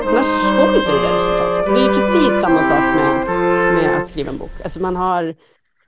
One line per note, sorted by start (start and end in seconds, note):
0.00 0.41 G#3
0.00 0.83 D#4
0.00 1.62 C5
0.00 0.84 C5
0.41 0.81 G3
0.84 1.65 F3
0.84 1.65 G#4
0.84 2.45 D5
1.65 2.46 G3
1.65 2.05 G4
1.65 2.44 B4
2.07 2.45 F4
2.44 3.27 C3
2.44 3.26 E4
2.44 3.25 G4
2.44 4.07 C5
3.26 4.08 F3
3.26 4.07 F4
3.26 4.07 A4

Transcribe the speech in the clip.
Annars får man inte det där resultatet. Och det är precis samma sak med, med att skriva en bok. Alltså man har,